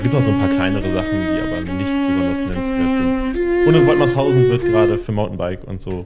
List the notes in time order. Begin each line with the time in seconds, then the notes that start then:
0.00 C#4
0.80 D#4
1.67 C#4
2.54 C4
3.34 F4
4.18 F#4
4.61 F4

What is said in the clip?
gibt es noch so ein paar kleinere Sachen, die aber nicht besonders nennenswert sind. Und in Woltmarshausen wird gerade für Mountainbike und so